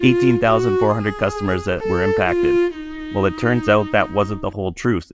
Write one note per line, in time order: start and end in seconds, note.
0.00 0.44 F4
0.47 0.89 F#4
0.89 1.79 G#4
1.79 2.25 A4
2.26 2.70 F4
2.70 4.51 D#4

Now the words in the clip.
18,400 customers that were impacted. Well, it turns out that wasn't the whole truth.